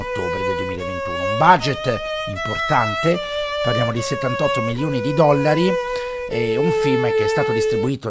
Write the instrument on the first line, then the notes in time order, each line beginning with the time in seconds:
violin
0.00 B4
0.79 C#5
1.59 D#5
2.35 E5
3.14 D5
3.95 C#5
4.76 B4
6.30 A4